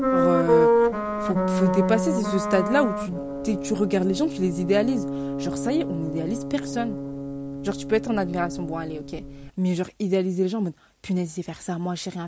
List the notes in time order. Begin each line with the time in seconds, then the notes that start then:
0.00 C4
0.46 A#3
0.91 G#3
1.33 F#3
2.21 G#3
3.08 C#3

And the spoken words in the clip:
Genre, euh, faut, faut dépasser, ce stade-là où tu tu regardes les gens, tu les idéalises. Genre, ça y est, on idéalise personne. Genre, tu peux être en admiration, bon, allez, ok. Mais genre, idéaliser les gens en mode, punaise, c'est faire ça, moi, je sais rien